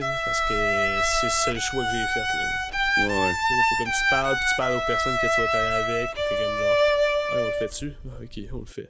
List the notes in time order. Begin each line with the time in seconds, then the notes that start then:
0.00 E5
1.56 F#5
2.72 G5
3.09 A5
3.85 G5
4.24 F#5
4.60 E5
6.16 D5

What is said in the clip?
parce que c'est le seul choix que j'ai fait. Là. Ouais. Il faut comme tu parles, puis tu parles aux personnes que tu vas travailler avec, ou que comme genre, ah, on le fait dessus? Ah, ok, on le fait.